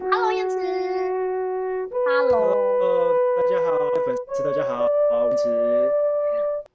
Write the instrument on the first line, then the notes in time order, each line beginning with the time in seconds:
horn
0.00 F#4
1.90 B4
4.28 C#5
4.77 D5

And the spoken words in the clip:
Hello，燕慈。Hello，大家好，粉丝大家好，好燕慈。